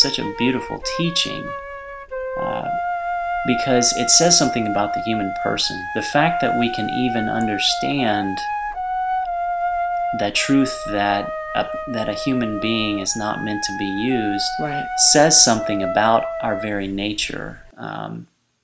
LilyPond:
\new Staff \with { instrumentName = "flute" } { \time 4/4 \tempo 4 = 115 ais'4. c''8 cis''2 | c''4 f''2.~ | f''2~ f''8. gis''4 f''16~ | f''8. fis''2 f''8 fis''8 gis''16~ |
gis''8. fis''4 f''2 dis''16~ | dis''1~ | dis''4 gis''2 fis''4~ | fis''4.~ fis''16 e''2~ e''16 | }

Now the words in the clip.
such a beautiful teaching, uh, because it says something about the human person. The fact that we can even understand the truth that a, that a human being is not meant to be used right. says something about our very nature. Um,